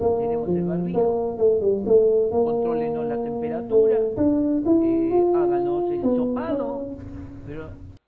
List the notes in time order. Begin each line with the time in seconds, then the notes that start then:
0.00 A#3
0.46 F3
0.94 A#3
1.37 A3
1.60 G3
1.86 A3
2.31 A#3
3.70 A3
4.16 D4
4.65 E4
5.10 F4
6.02 B3
6.48 C#4